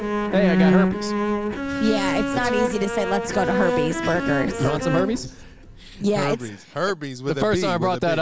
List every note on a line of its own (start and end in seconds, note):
0.00 0.29 G#3
0.34 0.91 F#3
0.91 1.51 G#3
1.55 2.41 C#4
2.41 2.70 B3
2.70 3.29 A#3
3.31 3.91 B3
3.92 4.16 E4
4.16 4.46 C#4
4.50 4.80 A#3
4.80 5.09 C4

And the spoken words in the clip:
"Hey, I got herpes. Yeah, it's not easy to say let's go to Herbie's Burgers. You want some herpes?" Yeah, it's Herbies, Herbies with the a first B, time I brought that B.